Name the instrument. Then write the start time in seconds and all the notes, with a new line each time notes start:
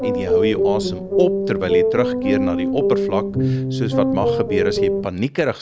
tuba
0.00 B3
0.25 A3
0.56 G3
0.82 F#3
1.09 G3
1.67 A3
1.94 B3
2.22 C4
2.78 G3
3.35 C3
3.90 C4
4.21 A#3
4.46 G#3
4.75 G3